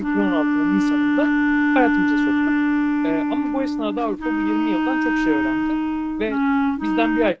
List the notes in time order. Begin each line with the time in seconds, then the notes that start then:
0.00 D4
4.18 D#4
6.27 C#4
6.77 D#4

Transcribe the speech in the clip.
2016'nın Nisan'ında hayatımıza soktuk. E, ama bu esnada Avrupa bu 20 yıldan çok şey öğrendi ve bizden bir ay